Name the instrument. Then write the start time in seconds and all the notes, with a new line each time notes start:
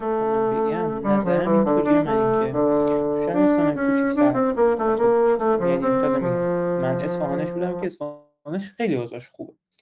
bassoon
0.00 A3
1.03 G3
1.24 F3
1.44 E3
1.64 D3
1.84 D4
2.05 A3
2.52 D3
3.32 D4
3.74 C#4
4.15 D4
4.33 C4
4.56 A#3
4.77 A3
4.97 A#3
5.38 A3
5.59 F3
5.80 C4
6.20 F3